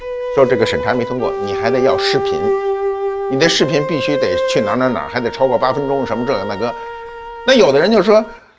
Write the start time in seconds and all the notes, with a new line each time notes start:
0.00 B4
1.18 G4
3.58 C5
4.78 A#4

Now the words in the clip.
说这个审查没通过，你还得要视频，你的视频必须得去哪儿哪儿哪儿，还得超过八分钟，什么这个那个。那有的人就说，